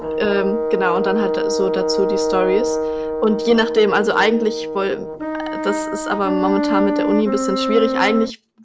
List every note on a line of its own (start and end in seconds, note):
0.00 5.17 D#3
5.18 6.22 D#4
6.23 7.24 D4
7.24 8.27 C4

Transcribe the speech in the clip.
ähm, genau, und dann halt so dazu die Stories. Und je nachdem, also eigentlich das ist aber momentan mit der Uni ein bisschen schwierig. Eigentlich